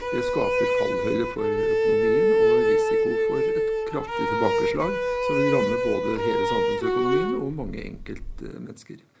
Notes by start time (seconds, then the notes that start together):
0.00 B4
1.35 A4
4.07 A#4
4.80 B4
6.15 A#4
6.81 F#4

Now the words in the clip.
Det skaper fallhøyde for økonomien og risiko for et kraftig tilbakeslag, som vil ramme både hele samfunnsøkonomien og mange enkeltmennesker.